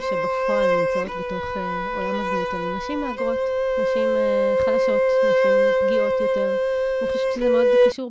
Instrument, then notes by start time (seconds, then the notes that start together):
violin
0.00 C5
1.07 B4
3.16 C5
7.40 B4